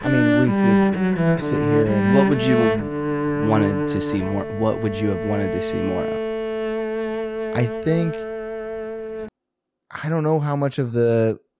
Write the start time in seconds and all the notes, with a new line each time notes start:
0.03 D4
0.46 G3
0.95 F#3
1.16 E3
1.40 D3
1.87 G3
2.32 A3
2.79 D3
4.19 A3